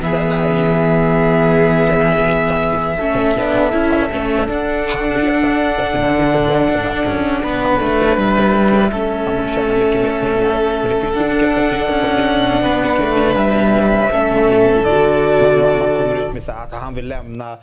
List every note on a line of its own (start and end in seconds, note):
0.00 2.96 E3
0.00 2.96 B3
0.00 2.96 G#4
0.00 4.47 E5
2.96 3.36 A3
2.96 3.37 C#4
2.96 7.40 A4
3.36 3.73 B3
3.36 3.71 D4
3.71 4.10 C#4
3.71 4.08 E4
4.10 4.48 A3
4.10 4.47 C#4
4.47 8.91 D4
4.47 5.96 D4
4.47 8.19 F#5
5.97 6.68 D3
6.68 7.05 D4
7.05 7.42 C#4
7.43 7.80 B3
7.43 8.91 B4
7.80 8.17 A3
8.17 8.91 G3
8.17 11.11 E5
8.91 11.14 A3
8.91 11.14 C#4
8.91 12.61 A4
11.11 14.10 D4
11.11 11.88 D4
11.11 13.33 F#5
11.89 12.61 C#4
12.61 12.98 B3
12.61 14.11 B4
12.98 13.35 A3
13.35 14.09 G3
13.35 14.84 E5
14.11 14.81 A3
14.11 14.85 C#4
14.11 16.33 A4
14.81 16.29 D3
14.81 16.33 D5
14.87 16.35 F#4